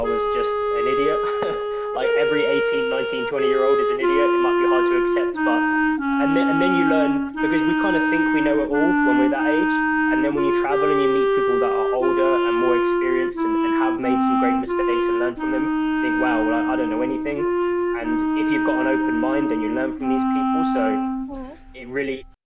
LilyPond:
\new Staff \with { instrumentName = "clarinet" } { \time 4/4 \tempo 4 = 90 gis'2. ais'4~ | ais'4 gis'4 f'2 | dis'4 cis'2 dis'4~ | dis'4 d'4 dis'4. f'8 |
g'2 f'2 | e'4 c'4 f'4 dis'4~ | dis'2 f'4 dis'4~ | dis'2 c'2 | }